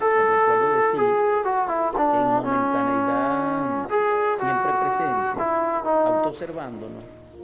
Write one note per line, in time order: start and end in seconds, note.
0.00 0.96 A4
0.96 1.44 G#4
1.44 1.68 F#4
1.68 1.92 E4
1.97 2.42 D4
2.42 3.89 C#4
3.89 4.38 G#4
4.38 5.36 F#4
5.38 5.84 E4
5.84 6.32 D#4